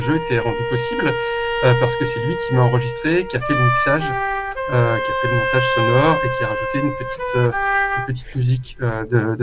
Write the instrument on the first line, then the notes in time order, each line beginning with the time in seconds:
oboe
0.00 A#4
3.40 D5
3.99 G4
4.55 C5
7.18 B4
7.51 G4